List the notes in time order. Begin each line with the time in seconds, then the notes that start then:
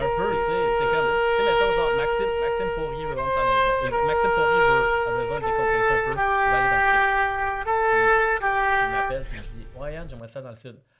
0.00 A#4
3.16 C5
3.91 A#4
5.41 A4
6.16 G4
7.65 A4
8.40 G4